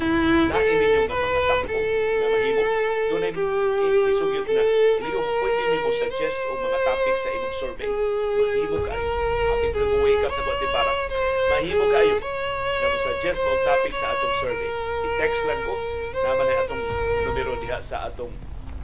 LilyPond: \new Staff \with { instrumentName = "violin" } { \time 4/4 \tempo 4 = 108 e'4 a'4 b'4 a'4~ | a'2 g'2 | a'4 ais'2 c''4~ | c''2 gis'2 |
ais'4. gis'4 cis''4. | c''4 gis'4 cis''2 | c''4 cis''4 ais'2~ | ais'4 c''4 ais'2 | }